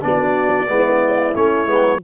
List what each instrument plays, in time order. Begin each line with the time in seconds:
0.00 tuba B3, trombone D4, horn F#4, trumpet D5
0.67 tuba G#3, trombone B3, horn E4
1.33 tuba A3, trombone C#4, trumpet C#5
1.66 tuba G#3, trombone B3